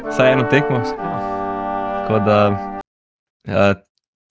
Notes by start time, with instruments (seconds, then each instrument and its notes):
0.00 bassoon D3, clarinet A3, oboe F#4, flute A4
0.50 clarinet A#3
0.71 clarinet C4
0.95 bassoon G2, clarinet A#3, oboe D4, flute G4